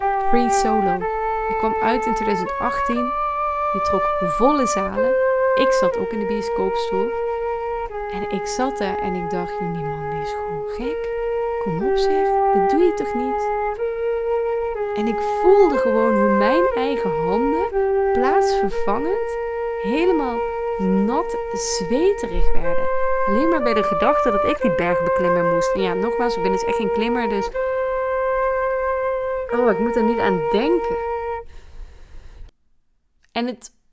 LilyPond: \new Staff \with { instrumentName = "flute" } { \time 4/4 \tempo 4 = 61 g'4 a'4. cis''8 d''4~ | d''4 c''4 ais'2 | gis'2. ais'4 | g'4 gis'4 ais'4 gis'4 |
c''4 ais'4 g'4 ais'4~ | ais'2. c''4 | d''4 c''4~ c''16 ais'4.~ ais'16 | c''2 ais'2 | }